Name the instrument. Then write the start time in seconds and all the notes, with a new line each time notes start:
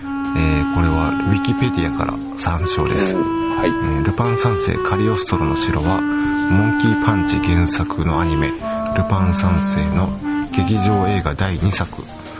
clarinet
0.00 C#4
2.59 F#4
3.10 E4
4.21 G4
4.71 F#4
5.27 E4
5.79 D4
8.07 E4
8.58 A3
9.11 G3
10.19 D4
10.47 C4
10.70 B3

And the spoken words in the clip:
えーこれはウィキペディアから参照です。うんはい。えールパン三世カリオストロの城は、モンキーパンチ原作のアニメ、ルパン三世の 劇場映画第2作、